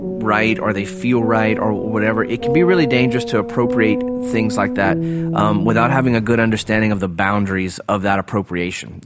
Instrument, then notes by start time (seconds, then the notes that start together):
tuba
0.00 F#3
1.18 B3
2.39 A#3
3.61 B3
4.82 E3